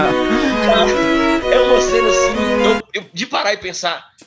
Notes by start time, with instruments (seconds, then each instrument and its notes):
0.00 cello B3, viola D#4, violin F#4 D#5
0.26 cello A#3
0.49 cello G#3, viola G#4, violin B4
0.73 viola F#4
0.93 cello C#4, viola E4, violin E5
1.15 violin A#4
1.40 cello B3, viola F#4, violin B4 D#5
1.87 cello A#3, violin C#5
2.32 cello G#3, viola B3, violin B4 D#5
2.58 violin F5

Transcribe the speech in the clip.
Cara, é uma cena assim, eu, eu- de parar e pensar,